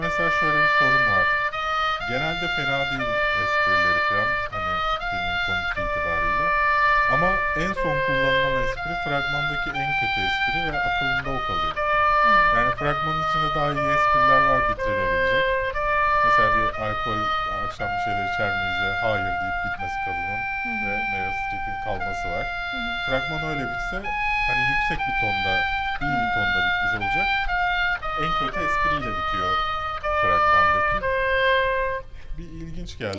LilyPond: \new Staff \with { instrumentName = "oboe" } { \time 4/4 \tempo 4 = 60 d''4. dis''8 f''4 d''4~ | d''8 dis''8 f''8. d''2 c''16~ | c''8. f''4 g''4 f''8 dis''8 d''16~ | d''8. dis''4 d''4 c''4 d''16~ |
d''8. dis''4 f''2 g''16~ | g''2 f''2 | gis''4 g''4 f''4 g''8 f''8 | dis''8 d''8 dis''4 d''4 c''4 | }